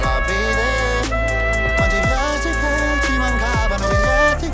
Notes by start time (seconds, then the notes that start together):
0.00 C#5
1.10 E5
2.17 C#5
3.81 D5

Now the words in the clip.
lapide. Quanti viaggi che ci mancavano Biglietti